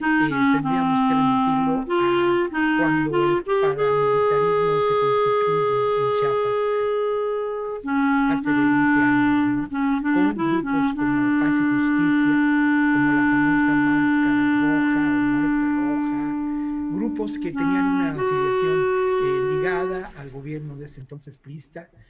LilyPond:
\new Staff \with { instrumentName = "clarinet" } { \time 4/4 \tempo 4 = 96 dis'8 cis'8 c'2 f'4 | dis'4 f'8 g'8 gis'2~ | gis'1~ | gis'8 cis'4 d'2 cis'8 |
d'8 e'8 cis'8 d'2~ d'8~ | d'1~ | d'1 | cis'4 fis'2. | }